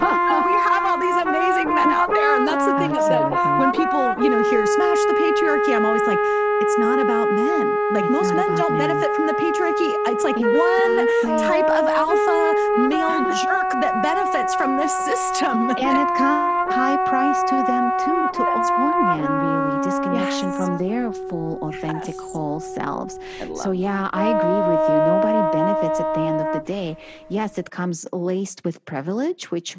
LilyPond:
\new Staff \with { instrumentName = "trombone" } { \time 4/4 \tempo 4 = 72 f'4. fis'8 f'8 gis'8 cis'8 dis'8 | f'8 fis'8 gis'2.~ | gis'1~ | gis'8 ais'4 dis'4 gis'4 fis'8~ |
fis'2. f'4 | fis'2 f'4 cis'4~ | cis'4 fis'2.~ | fis'4 dis'2. | }